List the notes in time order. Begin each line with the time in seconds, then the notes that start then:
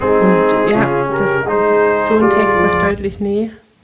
0.00 G#3 C4 D#4 G#4
0.69 C#3 C#4 F4
1.07 G4 A#4
1.44 G#3 D#4 G#4 C5
2.19 G3 F4 D5
2.54 F3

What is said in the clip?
und ja, das, das, so ein Text macht deutlich, nee,